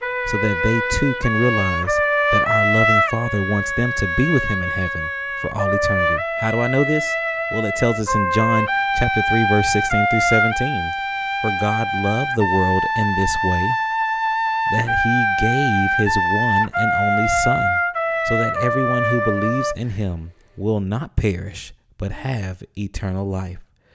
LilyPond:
\new Staff \with { instrumentName = "trumpet" } { \time 4/4 \tempo 4 = 97 b'2 cis''4 d''4 | e''4 cis''2.~ | cis''4 d''4 e''2~ | e''4 c''4 g''2 |
f''4 g''2. | a''1 | g''2 a''4 f''4~ | f''4 e''4 d''2 | }